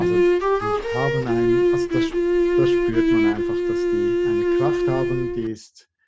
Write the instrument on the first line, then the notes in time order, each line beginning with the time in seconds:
viola
0.00 F4
0.40 G4
0.60 G#4
0.83 A#4
1.26 F4
1.90 E4
2.12 F4
2.93 E4
3.35 F4